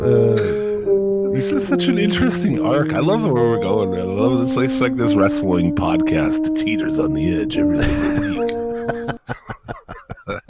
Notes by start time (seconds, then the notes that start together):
0.00 G#3
0.84 G3
1.67 F3
2.48 D#3
3.34 A#3
4.17 C4
5.00 D4
5.82 D#4
7.54 D4
8.35 A#3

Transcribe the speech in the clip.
Uh, This is such an interesting arc. I love where we're going, man. I love it. It's like, it's like this wrestling podcast teeters on the edge every single week.